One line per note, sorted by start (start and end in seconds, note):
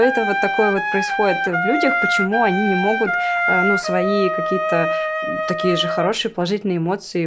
0.00 0.76 G5
0.76 1.10 G#5
1.10 1.48 G5
1.52 2.29 F5
2.31 3.06 G5
3.06 3.83 F5
3.83 6.14 D#5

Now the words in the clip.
это вот такое вот происходит в людях, почему они не могут, э, ну, свои какие-то такие же хорошие положительные эмоции